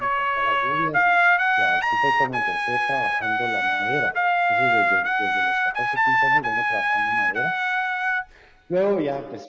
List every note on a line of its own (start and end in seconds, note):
0.00 0.92 C#5
0.93 1.38 F5
1.38 1.81 F#5
1.81 2.27 A#5
2.32 3.21 G#5
3.21 4.13 F#5
4.15 5.04 F5
5.04 5.73 F#5
5.74 5.96 G#5
5.96 6.41 A5
6.42 7.34 G#5
7.34 8.25 F#5